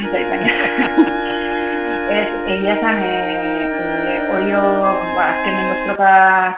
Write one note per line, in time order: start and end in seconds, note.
0.00 2.56 D4
0.00 2.55 F4
0.00 4.83 A#4
0.00 2.55 G#5
2.56 5.96 D#4
2.56 3.70 D#4
2.56 4.83 G5
3.70 4.81 D4
4.81 5.94 C4
4.81 5.96 C5
4.81 5.96 G#5